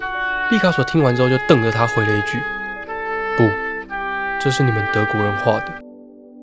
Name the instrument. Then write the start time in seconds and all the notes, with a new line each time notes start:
oboe
0.00 F#4
0.99 G#4
2.87 A4
3.89 G4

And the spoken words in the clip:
毕卡索听完之后就瞪着他回了一句：“不，这是你们德国人画的。”